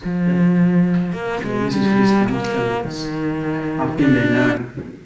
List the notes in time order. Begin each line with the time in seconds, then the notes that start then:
0.04 F3
1.12 A#3
1.43 G#3
1.71 G3
2.29 A#3
2.84 D#3
4.01 D4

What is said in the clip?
тэгээ Иесус Христ ямар тайвныг бас авдсан байна гэдэг